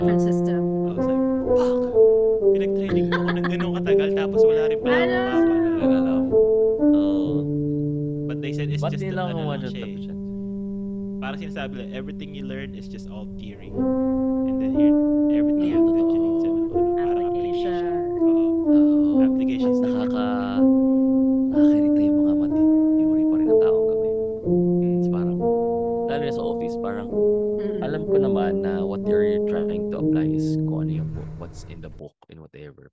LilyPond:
\new Staff \with { instrumentName = "tuba" } { \time 4/4 \tempo 4 = 62 f4 c'8 b8 a8 g8 f4 | g8 a8 b8 e'8 c'8 a8 d'8 d8~ | d4 g2.~ | g2~ g16 c'4 d'8.~ |
d'16 e'4 f'4. e'8 d'8 c'16~ | c'16 b4 c'4 d'4 dis'8.~ | dis'16 a4 f4 ais4.~ ais16 | gis4 g4 gis4 dis4 | }